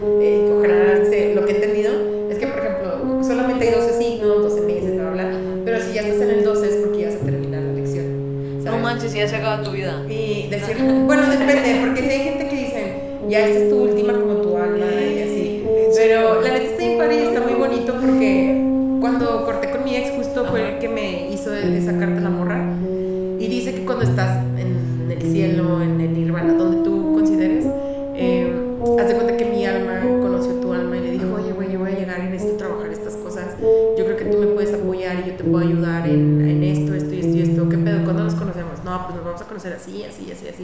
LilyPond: \new Staff \with { instrumentName = "tuba" } { \time 4/4 \tempo 4 = 50 gis2 cis'8 c'8 ais8 gis8 | fis4 gis4 cis2~ | cis4 c'4 cis'4 gis4~ | gis4 a4 ais4 c'4 |
cis'2 f4 fis4 | b,4 e4 e'8 dis'8 cis'8 b8 | ais4 b4 fis4 gis4 | a8 gis8 fis8 e8 d4 e4 | }